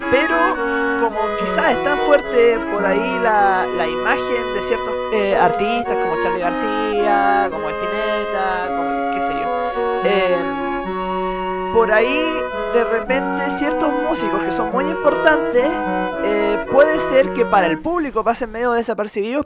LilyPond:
<<
  \new Staff \with { instrumentName = "flute" } { \time 4/4 \tempo 4 = 108 cis''2 dis''4 fis''4 | e''2 dis''2~ | dis''4. f''4 fis''8 ais''8 gis''8~ | gis''8 f''4 dis''2 f''8~ |
f''4. fis''4 gis''4 ais''8~ | ais''4. dis''4 e''4 fis''8~ | fis''4. gis''8 fis''8 cis''8 dis''8 e''8 | fis''4 e''4 dis''4 cis''8 dis''8 | }
  \new Staff \with { instrumentName = "oboe" } { \time 4/4 gis'4 fis'4 b'2~ | b'8 ais'16 gis'16 ais'4 b'2~ | b'2~ b'8 cis''4 dis''8~ | dis''8 cis''4 c''2 cis''8~ |
cis''1~ | cis''4. b'2 ais'8~ | ais'8 b'2 ais'4. | b'4. ais'8 b'4 ais'4 | }
  \new Staff \with { instrumentName = "clarinet" } { \time 4/4 e'8 dis'8 cis'4 gis'4 fis'4 | gis'8 e'8 cis'8 fis'2~ fis'8~ | fis'4. gis'4 fis'8 f'8 dis'8~ | dis'8 f'8 fis'8 gis'2~ gis'8~ |
gis'4. fis'4. f'8 fis'8~ | fis'2~ fis'8 gis'4 cis'8~ | cis'8 dis'4 e'4 fis'4 e'8 | dis'4 e'4 fis'4. dis'8 | }
  \new Staff \with { instrumentName = "bassoon" } { \time 4/4 cis'8 b8 ais4 gis8 fis8 e8 dis8 | cis4 fis4 b,2~ | b,8 b4 ais8 gis8 ais4 c'8~ | c'8 cis'4 gis2 cis'8~ |
cis'4 b8 ais8 fis8 cis'4 fis8~ | fis4. b4 gis4 fis8~ | fis8 b4 e4 fis8 e8 dis8 | gis8 fis8 cis4 dis8 e8 fis4 | }
>>